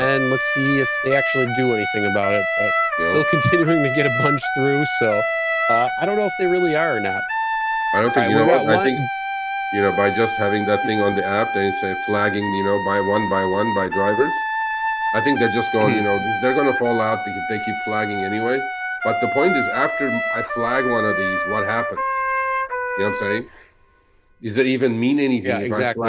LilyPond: \new Staff \with { instrumentName = "trumpet" } { \time 4/4 \tempo 4 = 82 d''4. e''8 fis''4 e''4 | d''4 e''4 fis''4 e''4 | fis''2 a''4 g''4~ | g''1~ |
g''4 ais''2 a''4~ | a''4 g''2 fis''4~ | fis''2 f''4 e''4 | d''2 c''4 b'4 | }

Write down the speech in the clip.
and let's see if they actually do anything about it. But still continuing to get a bunch through. So uh, I don't know if they really are or not. I don't think right, you know what. I one. think you know by just having that thing on the app, they say flagging. You know, by one by one by drivers. I think they're just going. Mm-hmm. You know, they're going to fall out if they keep flagging anyway. But the point is, after I flag one of these, what happens? You know what I'm saying? Does it even mean anything Yeah, if exactly.